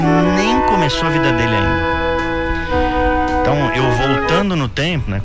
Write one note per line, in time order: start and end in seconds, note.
0.00 0.44 D4
0.00 0.89 F#4
0.00 0.22 A4
0.00 0.22 F#5
0.22 3.97 B4
0.22 0.45 G#5
0.44 0.89 D#4
0.44 0.89 A5
0.89 2.65 E4
0.89 1.77 E4
0.89 2.69 G#5
1.77 2.66 E3
2.67 3.56 B3
2.67 3.55 D#4
2.67 3.54 F#5
3.54 3.79 E4
3.54 3.74 E4
3.54 4.42 G#5
3.74 3.98 D#4
3.74 3.96 F#4
3.98 4.20 C#4
3.98 4.42 G#4
3.98 4.20 E5
4.21 4.42 B3
4.21 4.42 D#5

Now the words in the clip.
nem começou a vida dele ainda. Então, eu voltando no tempo, né?